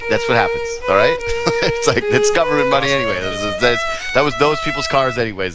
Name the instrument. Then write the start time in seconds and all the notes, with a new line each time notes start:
violin
0.00 A#4
0.81 B4
1.18 A#4
2.00 G#4
2.39 B4
2.80 C#5
3.21 D#5
3.59 E5
3.99 F#5
4.29 E5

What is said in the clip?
That's what happens. All right. it's like it's government money anyway. That's, that's, that was those people's cars anyways.